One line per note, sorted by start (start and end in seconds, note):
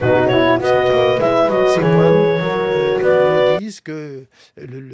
0.00 0.60 B2
0.00 0.31 D#4
0.00 0.61 F#4
0.00 0.28 B4
0.28 0.58 E4
0.28 0.58 C#5
0.58 0.90 B3
0.58 1.18 F#4
0.58 2.42 B4
0.58 1.21 D#5
0.91 1.18 A#3
1.18 1.48 G#3
1.18 1.49 E4
1.18 1.50 E5
1.48 1.78 F#3
1.48 1.79 F#4
1.48 1.80 D#5
1.79 2.39 E3
1.79 2.39 G#4
1.79 3.01 C#5
2.39 2.99 F#3
2.39 3.59 F#4
2.39 3.01 A#4
3.01 3.59 B3
3.01 3.59 B4
3.01 3.59 D5